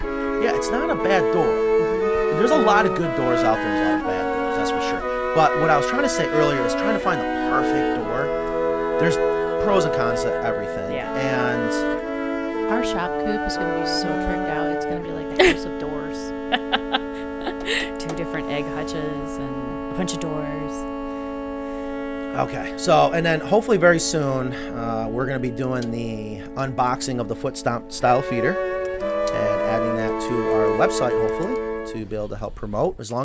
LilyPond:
<<
  \new Staff \with { instrumentName = "flute" } { \time 4/4 \tempo 4 = 60 cis''2 dis''4 e''8 gis''8 | fis''4 dis''4 e''4 fis''4 | e''1~ | e''4 fis''2 e''4~ |
e''1~ | e''1~ | e''1 | cis''4 d''4 cis''2 | }
  \new Staff \with { instrumentName = "viola" } { \time 4/4 gis'4 a'2 b'4 | cis''4 b'2~ b'8 a'8 | gis'2. a'4~ | a'1~ |
a'1~ | a'1~ | a'1~ | a'4 b'4 a'2 | }
  \new Staff \with { instrumentName = "cello" } { \time 4/4 e'2 fis'4 e'8 dis'8 | cis'4 fis'4 e'8 cis'8 dis'4 | b2. cis'8 d'8 | e'4 d'2 cis'4~ |
cis'1~ | cis'1~ | cis'1 | fis'4 e'2. | }
  \new Staff \with { instrumentName = "bassoon" } { \time 4/4 cis'8 b8 a4 gis8 fis8 gis4 | ais4 b2 b,4 | e2. a8 b8 | cis'8 a8 d8 e8 fis8 d8 a4~ |
a1~ | a1~ | a1~ | a4 gis4 a2 | }
>>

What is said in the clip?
Yeah, it's not a bad door. There's a lot of good doors out there and there's a lot of bad doors, that's for sure. But what I was trying to say earlier is trying to find the perfect door. There's pros and cons to everything. Yeah. And Our shop coop is going to be so tricked out. It's going to be like the house of doors. Two different egg hutches and a bunch of doors. Okay, so and then hopefully very soon uh, we're going to be doing the unboxing of the foot stomp style feeder and adding that to our website hopefully to be able to help promote as long